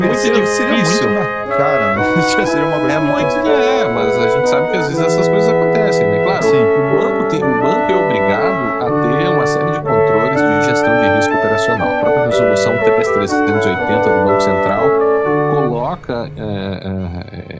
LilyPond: <<
  \new Staff \with { instrumentName = "trumpet" } { \time 4/4 \tempo 4 = 122 dis''2. e''4 | fis''4 gis''2 fis''4~ | fis''2 e''2~ | e''2. d''8 e''8~ |
e''2 d''2 | e''4 fis''4 g''4 a''4 | g''8 fis''8 e''2 fis''4~ | fis''4 e''4. d''4. | }
  \new Staff \with { instrumentName = "horn" } { \time 4/4 c''2. cis''4 | b'2 cis''2 | b'4. a'8 gis'2~ | gis'4 a'2. |
b'4 a'2. | cis''4 d''2 e''4 | d''2 cis''8 b'8 a'4 | b'2 a'2 | }
  \new Staff \with { instrumentName = "trombone" } { \time 4/4 gis'1 | fis'4 e'2.~ | e'4 dis'4 b2~ | b4 cis'2 d'4~ |
d'4 cis'4 fis'2 | a'1 | d'4 b'4 a'8 g'8 fis'8 e'8 | d'2 cis'4 fis'4 | }
  \new Staff \with { instrumentName = "tuba" } { \time 4/4 gis2. cis'4 | dis'4 e'8 dis'8 cis'8 b8 a4 | gis8 a8 b4 e2~ | e4 a4 g4 fis4 |
g4 a4 d2 | a4 d'2 cis'4 | b8 a8 g4 a4 d'8 cis'8 | b8 a8 g4 a4 d4 | }
>>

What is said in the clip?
muito seria. Seria muito na cara, né? seria uma coisa é muito... muito... É, mas a gente sabe que às vezes essas coisas acontecem, né? Claro, Sim. o banco, tem, o banco é obrigado a ter uma série de controles de gestão de risco operacional. A própria resolução 3380 do Banco Central coloca é,